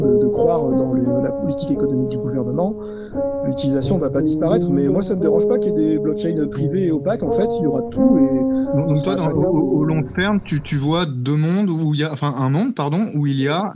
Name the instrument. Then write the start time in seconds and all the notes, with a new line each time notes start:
tuba
0.00 G#3
0.36 A#3
0.70 C4
1.05 C#4
1.74 G#3
3.14 C#4
3.83 C#3
4.16 D#3
4.49 F3
4.85 F#3
5.19 G#3
6.55 C#3
7.24 A#3
7.96 C4
8.64 C#4
9.34 F#3